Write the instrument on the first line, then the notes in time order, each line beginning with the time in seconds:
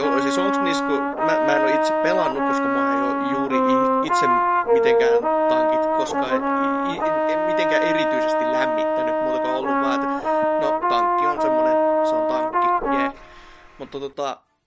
trombone
0.00 C#4
1.18 D#4
2.35 C#4
3.48 C4
4.08 F4
4.66 A#3
5.22 D#4
6.12 C#4
6.28 C4
6.39 C#4
7.00 D#4
9.64 C#4
10.23 D#4
10.81 F4
11.36 D#4
12.52 F4
12.84 C#4